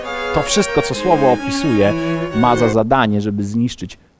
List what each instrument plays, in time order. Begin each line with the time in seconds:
0.00 cello B3, viola G#4, violin C#5 F5
0.48 cello A#3, viola A#4, violin G5
0.91 cello G#3, viola D#4, violin C5 G#5
1.37 cello C#4, viola C#4, violin C#5
1.62 viola D#4
1.84 cello E3, viola E4
2.20 viola F4
2.30 cello D#3, viola F#4, violin F#5
2.52 violin C5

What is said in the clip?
to wszystko, co słowo opisuje, ma za zadanie, żeby zniszczyć